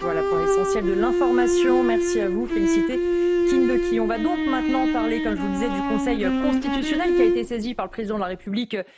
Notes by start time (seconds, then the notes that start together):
0.00 G4
0.81 F4
2.49 E4
2.92 F4
4.13 D#4
5.36 C#4
6.20 C4
6.62 C#4
6.82 D#4
7.02 F4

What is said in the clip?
Voilà pour l'essentiel de l'information. Merci à vous. Félicité qui On va donc maintenant parler, comme je vous le disais, du Conseil constitutionnel qui a été saisi par le président de la République